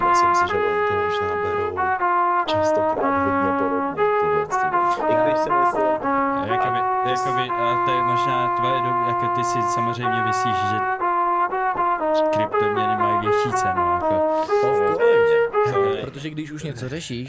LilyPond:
\new Staff \with { instrumentName = "trombone" } { \time 4/4 \tempo 4 = 120 f'4 gis'2~ gis'8 fis'8 | f'4 dis'4 cis'2 | gis'4 fis'8 f'8 dis'4 f'8 dis'8 | cis'4 fis'2 f'4~ |
f'1 | fis'2 f'4 fis'8 f'8 | dis'4 gis'8 fis'8 f'8 gis'8 fis'8 f'8 | dis'4 gis'4 ais'4 gis'8 g'8 | }